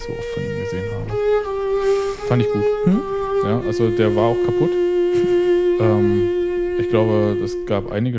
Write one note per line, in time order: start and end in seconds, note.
0.00 1.08 A#4
1.08 1.44 G#4
1.44 2.17 G4
2.18 2.90 G#4
2.92 3.60 G4
3.60 7.94 F4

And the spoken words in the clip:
so oft von ihm gesehen habe. Fand ich gut. Ja, also der war auch kaputt. ähm, ich glaube, das gab einige